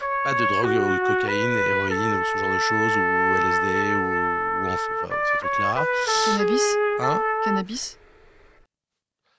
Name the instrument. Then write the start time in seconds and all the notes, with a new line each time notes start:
trumpet
0.00 C#5
0.63 F#4
1.27 B4
1.89 A4
5.10 D5
5.42 C#5
5.76 B4
6.07 A4
6.38 G#4
7.02 A4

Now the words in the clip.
pas de drogue, cocaïne, héroïne ou ce genre de choses, ou LSD, ou, ou en fait, enfin, ces trucs-là. Cannabis Hein? Cannabis?